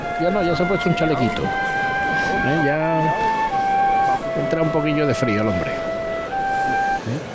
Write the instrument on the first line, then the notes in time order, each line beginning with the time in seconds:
flute
0.02 F5
1.42 G5
2.79 A5
3.49 G5
4.21 E5
6.29 G5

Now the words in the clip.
ya no, ya se ha puesto un chalequito. ¿Eh? Ya entra un poquillo de frío el hombre.